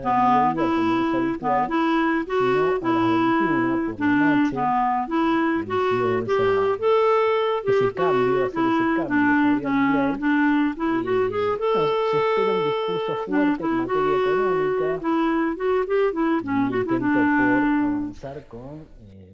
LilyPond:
\new Staff \with { instrumentName = "clarinet" } { \time 4/4 \tempo 4 = 106 b4 e'4. b8 e'4 | fis'4 e'2 d'4 | b4 e'4 fis'4 g'4 | a'4. g'8 fis'4 e'4 |
d'4 cis'4 d'4 e'8 fis'8 | gis'8 a'2. d'8 | e'8 fis'2 e'4 fis'8 | g'8 e'8 cis'8 fis'16 e'16 d'2 | }